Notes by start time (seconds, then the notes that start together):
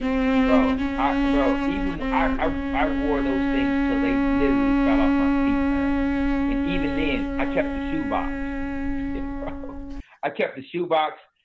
0.00 C4
0.78 C#4
1.99 C4
2.41 C#4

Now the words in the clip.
bro. I, bro, even I, I, I wore those things till they literally fell off my feet, man. And even then, I kept the shoe shoebox. I kept the shoebox.